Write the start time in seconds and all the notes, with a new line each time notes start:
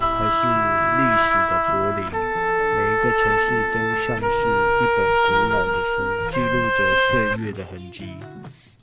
0.00 E4
2.12 A4
4.21 A#4
6.33 C5